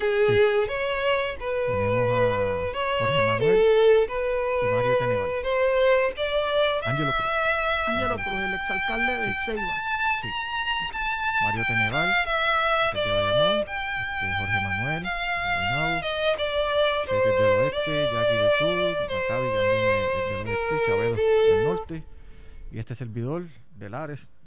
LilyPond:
\new Staff \with { instrumentName = "violin" } { \time 4/4 \tempo 4 = 88 gis'4 cis''4 b'2 | cis''4 a'4 b'2 | c''4 d''4 e''2 | g''2 a''4 ais''4 |
a''4 g''8 f''8 e''4 d''4 | g''2 f''4. dis''8 | d''4 c''4 d''2 | c''2 ais'4 a'4 | }